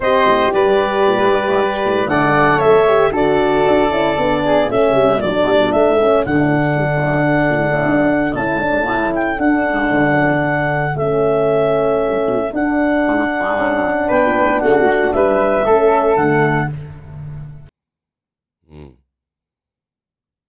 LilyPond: <<
  \new Staff \with { instrumentName = "clarinet" } { \time 4/4 \tempo 4 = 115 dis''4 d''2. | fis''4 e''4 d''2~ | d''4 e''4 d''4 e''4 | fis''1 |
a''4. g''8 fis''2~ | fis''4 e''2. | fis''2. g''4 | fis''4 e''2 fis''4 | }
  \new Staff \with { instrumentName = "flute" } { \time 4/4 c''4 b'2. | d''4 cis''4 a'2~ | a'8 gis'8 a'2.~ | a'1~ |
a'1~ | a'1~ | a'2. b'4 | fis'4 b'4 a'2 | }
  \new Staff \with { instrumentName = "horn" } { \time 4/4 g'1 | a'4. g'8 fis'4. e'8 | d'4 cis'4 d'4. cis'8 | d'1 |
e'8 d'8 e'4 d'2~ | d'4 cis'2. | d'1~ | d'2 cis'4 a4 | }
  \new Staff \with { instrumentName = "tuba" } { \time 4/4 c'4 g2. | d4 a4 d4 d'8 cis'8 | b4 a8 g8 fis8 g8 a4 | d2. d'4 |
cis'2 d'4 d4~ | d4 a2. | d'2 cis'4 b4 | a4 g4 a4 d4 | }
>>